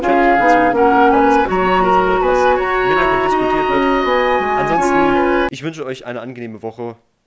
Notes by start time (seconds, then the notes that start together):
0.00 C#4 F4 G#4 F5
0.38 B3 D#4
0.71 A#3 C#4 A#4 F#5
1.10 B4 G#5
1.45 F#3 F#4 C#5 A#5
1.83 A#4
2.20 B3 B4 G#5
2.55 F#4 C#5 A#5
2.95 E4
3.30 D#4 D#5
3.67 C#4
4.03 B3 G#5
4.39 G#3
4.76 C#4 F4 C#5
5.14 B4